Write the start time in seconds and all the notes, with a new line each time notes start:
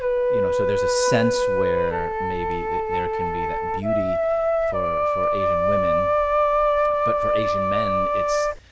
0.00 B4
1.90 A4
3.81 E5
4.73 D5